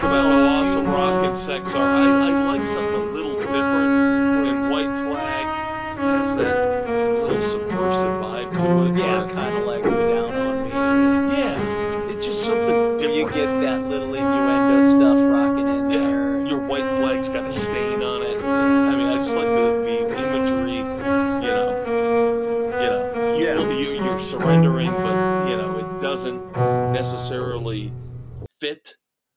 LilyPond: \new Staff \with { instrumentName = "double bass" } { \time 4/4 \tempo 4 = 70 cis'4 fis4 cis'4 gis4 | cis'2 dis'4 cis'8 b8 | ais8 gis8 fis4 f8 fis8 gis8 ais8 | c'8 cis'4 gis4 ais4 c'8~ |
c'8 cis'2. c'8~ | c'8 gis4 cis'4 ais4 c'8~ | c'8 cis'8 b8 ais4 b8 ais8 gis8 | fis8 e8 fis2 b,4 | }